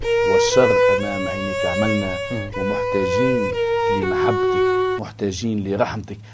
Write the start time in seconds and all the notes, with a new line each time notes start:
0.03 A#4
0.50 B4
0.99 C#5
2.53 B4
3.51 A#4
4.01 F#4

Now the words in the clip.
والشر أمام عينيك عملنا ومحتاجين لمحبتك. محتاجين لرحمتك.